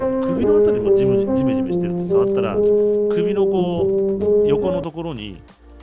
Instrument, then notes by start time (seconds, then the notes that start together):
tuba
0.00 C4
0.42 G#3
0.84 G3
1.27 C4
1.68 F3
2.08 G3
2.52 G#3
3.35 G3
3.55 F3
3.77 G3
4.20 G#3
4.61 C#4